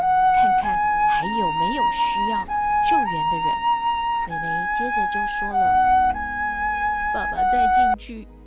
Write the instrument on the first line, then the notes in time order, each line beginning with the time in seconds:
flute
0.00 F#5
0.62 G#5
1.22 A#5
2.48 G#5
3.04 A#5
4.29 G#5
5.51 F#5
6.13 G#5
7.35 F#5